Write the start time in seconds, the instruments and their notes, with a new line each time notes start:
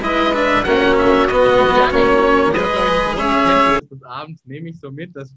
0.00 bassoon G#3, cello E4, violin B4, oboe D#5
0.34 cello D4, oboe E5
0.63 bassoon A#3, cello C#4, violin F#4, oboe F#5
0.98 oboe E5
1.27 bassoon B3, cello B3, oboe D#5
1.90 bassoon A#3, cello C#4, oboe C#5
2.52 bassoon G#3, cello G#4, violin B4, oboe D#5
3.16 bassoon C#4, violin C#5, oboe E5